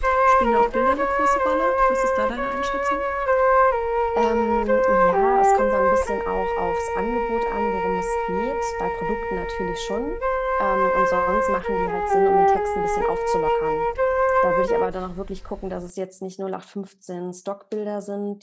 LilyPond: \new Staff \with { instrumentName = "flute" } { \time 4/4 \tempo 4 = 129 c''4 ais'8 c''8 cis''4 c''4~ | c''4 cis''2 c''4 | ais'2 c''4 g'4 | c''4 ais'2.~ |
ais'1~ | ais'2 c''2~ | c''4 ais'8 gis'8 g'4 gis'4 | ais'2 c''4. ais'8 | }